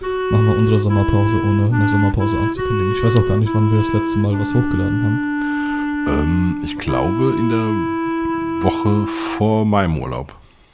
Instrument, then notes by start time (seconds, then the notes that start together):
clarinet
0.01 F#4
0.86 E4
1.69 D4
2.16 E4
2.55 F#4
3.42 E4
4.29 D4
6.85 E4